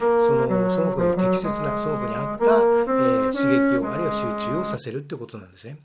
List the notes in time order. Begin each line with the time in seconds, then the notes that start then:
0.00 A#3
0.48 F#3
0.97 F3
1.16 F#3
1.43 G#3
2.39 A#3
2.85 C4
3.33 C#4
3.81 G#3